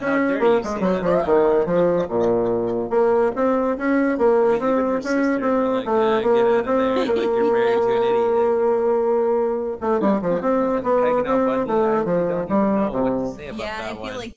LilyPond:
\new Staff \with { instrumentName = "bassoon" } { \time 4/4 \tempo 4 = 144 cis'4 ais8 gis8 fis8 f8 dis4 | f4 ais,2 ais4 | c'4 cis'4 ais4 c'4 | cis'4 c'4 a4 ais4 |
c'4 ais2.~ | ais2.~ ais8 a8 | g8 f8 c'4 b4 c'4 | a4 f4 g4 c4 | }